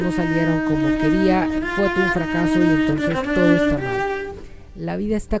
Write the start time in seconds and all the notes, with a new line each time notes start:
0.00 D#4
1.61 F4
2.15 D#4
2.98 D4
3.14 C4
3.24 D4
3.77 G4